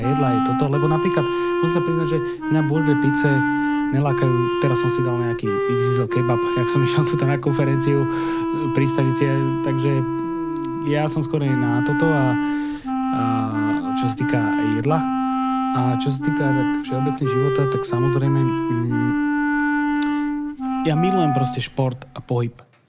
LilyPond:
\new Staff \with { instrumentName = "clarinet" } { \time 4/4 \tempo 4 = 89 c'4 f'2~ f'8 dis'8 | d'2 f'2 | g'4 f'2 e'4~ | e'1~ |
e'4 d'2 c'4 | d'8 c'8 d'4 c'2 | d'4 c'8 g'4 f'8 e'4 | d'2~ d'8 c'8 b4 | }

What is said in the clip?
jedla je toto. Lebo napríklad, musím sa priznať, že mňa burger, pice nelákajú. Teraz som si dal nejaký XXL kebab, jak som išiel tu na konferenciu e, pri stanici. Takže ja som skoro na toto a, a čo sa týka jedla. A čo sa týka tak všeobecne života, tak samozrejme mm, ja milujem proste šport a pohyb.